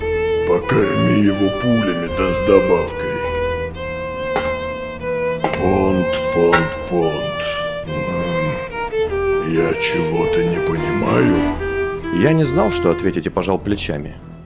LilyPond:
\new Staff \with { instrumentName = "violin" } { \time 4/4 \tempo 4 = 145 a'4. b'8 cis''4 d''4~ | d''4 c''2 b'4~ | b'4 c''2. | b'4 c''2.~ |
c''4 d''2 c''4~ | c''4 ais'8 a'8 g'4 f'8 ais'8~ | ais'8 a'4 g'8 f'8. e'16 d'4 | g'4 e'4 f'2 | }